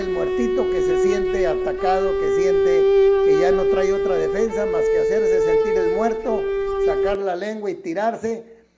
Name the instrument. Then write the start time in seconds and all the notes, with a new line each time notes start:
viola
0.00 F#4
1.78 G4
4.49 A4
6.27 G4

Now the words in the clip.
el muertito que se siente atacado, que siente que ya no trae otra defensa más que hacerse sentir el muerto, sacar la lengua y tirarse